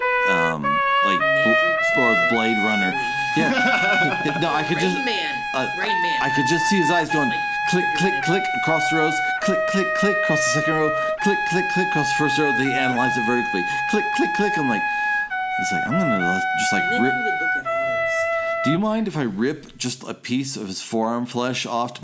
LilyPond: \new Staff \with { instrumentName = "trumpet" } { \time 4/4 \tempo 4 = 102 b'4 cis''4 dis''4 e''4 | fis''4 gis''4 fis''4 gis''4~ | gis''2 a''2 | gis''2 fis''2 |
dis''2. gis''4~ | gis''4. fis''8 gis''2~ | gis''2 fis''4 e''8 fis''8~ | fis''2 e''2 | }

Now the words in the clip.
um, like Bl- Matrix or, or- the Blade Runner. Yeah, no, I could Rain just Man. uh, Rain Man. I could just see his eyes going like click, click, click across the rows, click, click, click across the second row, click, click, click across the first row. They analyze it vertically, click, click, click. I'm like, it's like I'm gonna just like And then rip. he would look at ours. Do you mind if I rip just a piece of his forearm flesh off to